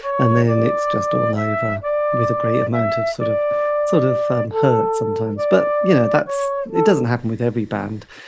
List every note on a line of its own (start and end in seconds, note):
0.00 0.44 C#5
0.45 1.34 D5
1.35 1.79 E5
1.81 2.69 D5
2.71 3.15 E5
3.18 4.47 D5
4.47 5.36 A4
5.36 6.23 D5
6.23 6.66 C#5
6.66 7.11 A4